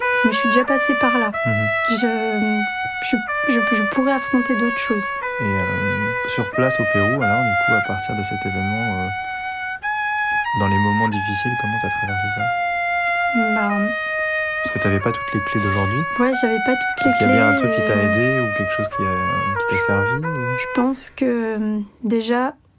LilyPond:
\new Staff \with { instrumentName = "trumpet" } { \time 4/4 \tempo 4 = 92 b'8 cis''8 d''4 e''4 fis''4~ | fis''4 d''4 cis''2 | b'2 dis''4 f''4 | fis''2. gis''4 |
ais''4 gis''4. fis''8 f''4~ | f''4 dis''2 cis''4~ | cis''4 fis''4 f''4 dis''4~ | dis''4 cis''4 ais'4 b'4 | }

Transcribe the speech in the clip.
mais je suis déjà passée par là. Mhm. Je, je, je, je pourrais affronter d'autres choses. Et euh, sur place au Pérou, alors, du coup, à partir de cet événement, euh, dans les moments difficiles, comment tu as traversé ça? Bah, Parce que tu n'avais pas toutes les clés d'aujourd'hui? ouais, j'avais pas toutes les Donc, il y clés. a bien un truc qui t'a euh, aidé ou quelque chose qui a- qui t'a servi ou... Je pense que déjà,